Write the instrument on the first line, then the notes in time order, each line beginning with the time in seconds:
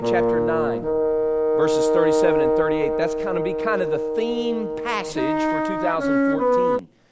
bassoon
0.00 A#2
0.81 D#3
5.14 D#4
5.97 C#4
6.38 B3